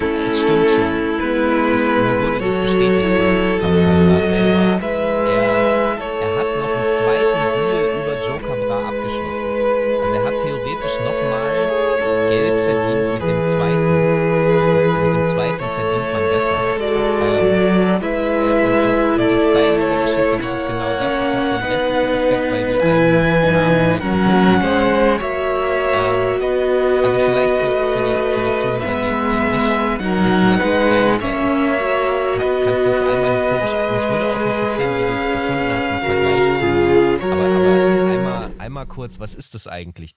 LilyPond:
<<
  \new Staff \with { instrumentName = "violin" } { \time 4/4 \tempo 4 = 50 a'4 b'4 cis''4 dis''4 | e''4 cis''2 b'4~ | b'4 cis''2 b'4~ | b'4 cis''4 d''4 e''4 |
d''8 cis''8 fis''2 gis''4 | fis''4 e''4 dis''2 | e''4 fis''4 e''4 dis''4~ | dis''4 f''2 cis''4 | }
  \new Staff \with { instrumentName = "violin" } { \time 4/4 e'2 a'2 | b'4 a'2 b'4~ | b'4. a'16 gis'16 a'4 gis'4~ | gis'4 a'2 b'4 |
a'4 cis''4 b'2 | ais'8 c''8 cis''4 b'2~ | b'4 ais'8 b'8 cis''4 b'4~ | b'2 ais'8 gis'8 ais'4 | }
  \new Staff \with { instrumentName = "viola" } { \time 4/4 cis'4 b4 fis'8 e'8 fis'4 | e'1~ | e'1~ | e'2 fis'4 e'4~ |
e'4. cis'8 dis'4 e'8 dis'8 | cis'4 fis'2. | b4 dis'4 cis'8 fis'4. | gis'2 fis'8 f'8 fis'4 | }
  \new Staff \with { instrumentName = "cello" } { \time 4/4 a4 gis4 fis4 f,8 fis8 | gis4 a2 gis4~ | gis4 a4 a,4 e4~ | e4 a4 gis8 fis8 gis4 |
a4 ais4 b4 e4 | fis8 gis8 ais4 b4 a4 | gis4 fis8 gis8 ais4 b4 | gis4 cis'4 cis4 fis4 | }
>>